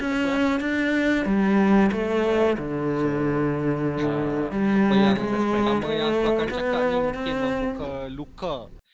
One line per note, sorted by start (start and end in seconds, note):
0.00 0.60 C#4
0.60 1.25 D4
1.25 1.90 G3
1.92 2.57 A3
2.58 4.51 D3
4.51 5.16 G3
5.16 5.82 G#3
5.83 6.48 A3
6.50 7.14 B3
7.14 7.79 C4